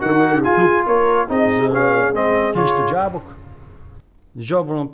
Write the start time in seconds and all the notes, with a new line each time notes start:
0.00 D#4 F#4 A#4 F#5
0.42 F4 G#4 G#5
0.86 A#3 A#4 C#5
1.27 C4 D#4 G#4 D#5
1.72 C#4 F5
2.13 G#3 C4 D#5
2.54 C#3 F4 C#5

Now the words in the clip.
primerjal kljub z Kišto Džabok. Džabolom